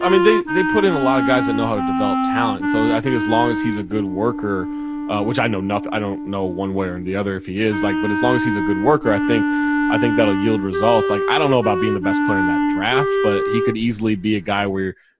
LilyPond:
\new Staff \with { instrumentName = "clarinet" } { \time 4/4 \tempo 4 = 140 f'4 dis'4 cis'2 | c'2 d'4 dis'4~ | dis'4 d'2.~ | d'1~ |
d'2 dis'2~ | dis'4 d'2.~ | d'4 g'2 fis'4 | d'2 g'2 | }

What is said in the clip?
I mean, they they put in a lot of guys that know how to develop talent. So I think as long as he's a good worker, uh, which I know nothing, I don't know one way or the other if he is like, but as long as he's a good worker, I think I think that'll yield results. Like I don't know about being the best player in that draft, but he could easily be a guy where